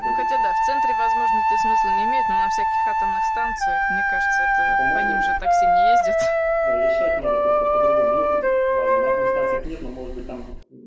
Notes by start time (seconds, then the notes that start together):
0.00 A5
3.59 G5
5.44 F5
6.01 E5
7.22 D5
8.42 C5